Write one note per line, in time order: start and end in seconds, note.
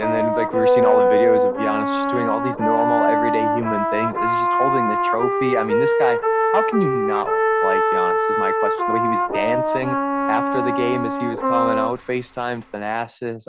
0.00 0.51 D#4
0.51 1.54 B3
1.54 2.58 C#4
2.58 3.62 D4
3.62 4.14 E4
4.15 5.18 F4
5.18 5.68 G4
5.68 6.20 A#4
6.22 6.72 A4
6.72 7.24 G4
7.26 8.78 A4
8.78 9.29 F4
9.32 9.81 D#4
9.81 11.36 C#4
11.41 11.92 C4